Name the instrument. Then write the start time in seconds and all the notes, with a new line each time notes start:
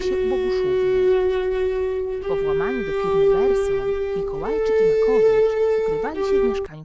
viola
0.00 F#4
2.22 G4
4.44 A4
6.14 G4